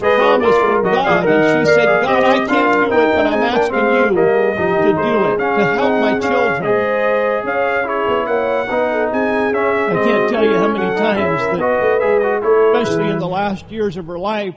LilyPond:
<<
  \new Staff \with { instrumentName = "trumpet" } { \time 4/4 \tempo 4 = 145 dis''4 d''4 dis''8 f''8 fis''4 | f''4 dis''4 f''4 g''4 | gis''8 g''8 f''4 dis''2 | c''4 f''4 fis''4 f''4 |
dis''2 f''4 cis''4 | fis''2 gis''4 e''4 | dis''4 cis''4 fis''4 e''4 | dis''4 e''8 dis''8 cis''4 b'4 | }
  \new Staff \with { instrumentName = "horn" } { \time 4/4 b'4 ais'4. d''8 dis''4 | d''4 c''4 ais'2 | gis'8 ais'8 c''4 ais'8 gis'8 g'4 | gis'1 |
c''2 cis''4 gis'4 | cis''4 b'8 a'8 gis'2~ | gis'8 fis'8 e'4 a'4 gis'8 ais'8 | b'2 a'4 gis'4 | }
  \new Staff \with { instrumentName = "trombone" } { \time 4/4 gis'8 fis'8 f'4 fis'8 gis'8 ais'4~ | ais'8 gis'8 g'4 f'4 dis'4~ | dis'8 d'8 c'4 ais4 dis'4~ | dis'4 cis'4 dis'4 cis'4 |
gis'2. e'4~ | e'4 dis'2 cis'4 | c'4 cis'4. dis'8 e'4 | fis'4 gis'8 fis'8 e'2 | }
  \new Staff \with { instrumentName = "tuba" } { \time 4/4 gis4 ais8 gis8 fis8 f8 dis4 | ais4 c'4 d'4 dis'8 d'8 | c'8 ais8 gis4 g4 f8 dis8 | gis4 cis'4 c'4 cis'4 |
gis2 cis'4. b8 | ais4 b4 c'4 cis'4 | gis4 a4 fis4 cis'4 | b8 a8 gis4 a4 e4 | }
>>